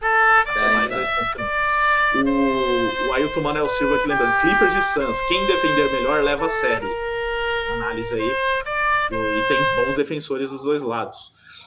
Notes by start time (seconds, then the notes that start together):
0.01 A4
0.45 D5
0.89 E5
1.37 D5
2.25 C5
3.63 B4
4.08 G4
4.99 C5
6.38 A4
6.80 A#4
8.18 C5
8.65 D5
9.11 C5